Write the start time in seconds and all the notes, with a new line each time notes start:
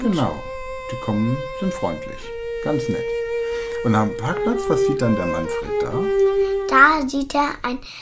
0.00 C5
2.22 A#4
4.29 G#4
4.52 G4
5.00 C5
5.44 A#4
5.65 G#4
5.90 G4